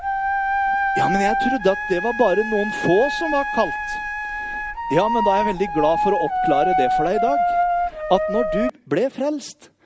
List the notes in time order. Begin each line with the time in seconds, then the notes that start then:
0.00 G5
1.58 G#5
4.74 A#5
5.55 G#5
6.28 F#5
7.11 F5
7.92 D#5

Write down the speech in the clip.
Ja, men jeg trodde at det var bare noen få som var kalt. Ja, men da er jeg veldig glad for å oppklare det for deg i dag at når du ble frelst,